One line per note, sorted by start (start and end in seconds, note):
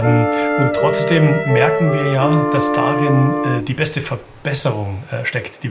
0.00 0.76 D4
0.00 0.72 A4
0.00 1.46 D5
0.00 0.72 F5
0.72 1.45 A#4
0.72 2.17 E5
0.78 1.49 G3
1.46 2.19 A3
1.46 1.82 A4
1.46 2.17 C#5
1.86 2.19 G4
2.17 3.64 D4
2.17 3.63 F4
2.17 3.61 A4
2.17 3.64 D5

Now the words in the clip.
Ähm, und trotzdem merken wir ja, dass darin äh, die beste Verbesserung äh, steckt, die